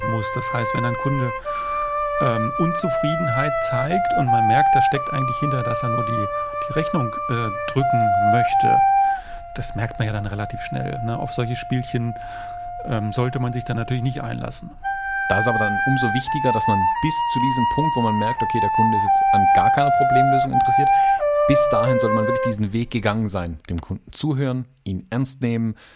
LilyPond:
\new Staff \with { instrumentName = "flute" } { \time 4/4 \tempo 4 = 85 c''2 d''2 | e''4. f''8 g''4 d''4~ | d''2. f''4 | g''4 f''2.~ |
f''1~ | f''4 g''2 a''4 | ais''2 a''4 g''4 | f''4 g''4 d''4 c''4 | }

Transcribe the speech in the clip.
muss. Das heißt, wenn ein Kunde ähm, Unzufriedenheit zeigt und man merkt, da steckt eigentlich hinter, dass er nur die, die Rechnung äh, drücken möchte, das merkt man ja dann relativ schnell. Ne? Auf solche Spielchen ähm, sollte man sich dann natürlich nicht einlassen. Da ist aber dann umso wichtiger, dass man bis zu diesem Punkt, wo man merkt, okay, der Kunde ist jetzt an gar keiner Problemlösung interessiert, bis dahin sollte man wirklich diesen Weg gegangen sein, dem Kunden zuhören, ihn ernst nehmen,